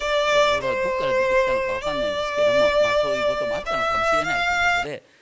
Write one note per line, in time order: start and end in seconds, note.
0.00 0.60 D5
0.61 1.81 C5
1.81 3.63 D5
3.66 4.24 E5
4.24 4.84 F5